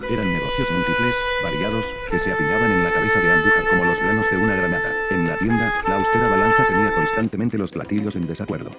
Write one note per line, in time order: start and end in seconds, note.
0.02 2.10 B4
2.10 5.45 A4
5.48 5.83 G#4
5.83 7.23 A4